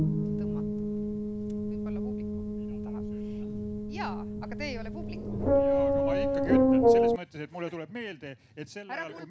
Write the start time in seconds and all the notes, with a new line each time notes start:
0.00 G#3
5.45 C#4
6.49 C4
6.82 A#3